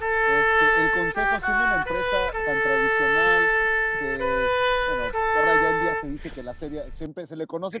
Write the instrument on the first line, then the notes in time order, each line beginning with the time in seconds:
oboe
0.00 A4
1.14 G4
1.42 F#4
1.85 B4
2.33 A4
4.19 B4
5.13 A4